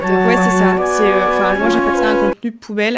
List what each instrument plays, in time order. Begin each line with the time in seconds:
0.00 cello F#3, saxophone F#4, flute C#5, clarinet A5
0.77 cello B3, flute D5, clarinet G#5
1.55 cello C#4, saxophone F4, flute C#5
1.95 flute B4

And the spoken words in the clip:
Ouais, c'est ça. C'est, euh, enfin, moi Ouais. j'appelle ça un contenu poubelle.